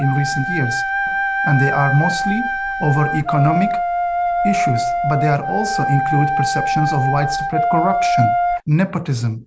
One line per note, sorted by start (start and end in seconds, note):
0.00 3.21 G5
3.24 5.38 F5
5.40 7.51 G5
7.51 8.59 F5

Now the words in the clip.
in recent years. And they are mostly over economic issues, but they are also include perceptions of widespread corruption, nepotism,